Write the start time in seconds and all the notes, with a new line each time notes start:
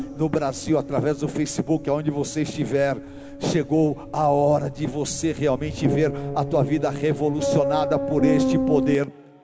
0.00 C#4
5.84 C#3
7.37 C#4
8.18 C4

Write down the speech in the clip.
no Brasil, através do Facebook, aonde você estiver, chegou a hora de você realmente ver a tua vida revolucionada por este poder